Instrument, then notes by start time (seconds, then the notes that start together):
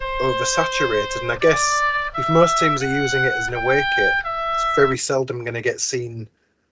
oboe
0.00 C5
1.40 D5
2.13 E5
2.80 F#5
3.54 G5
4.24 E5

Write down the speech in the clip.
oversaturated. And I guess if most teams are using it as an away kit, it's very seldom going to get seen